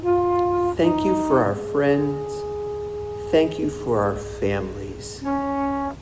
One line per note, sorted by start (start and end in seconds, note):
0.00 0.74 F4
0.77 1.49 D#4
1.49 5.18 G#4
5.18 5.92 C#4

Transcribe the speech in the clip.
Thank you for our friends. Thank you for our families.